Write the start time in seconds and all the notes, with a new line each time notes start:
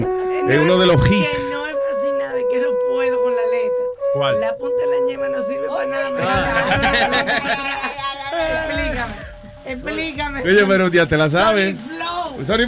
0.01 F#4
0.55 B4
1.70 C#5
2.30 B4
3.98 C#5
4.59 B4
5.15 C#5
7.43 D5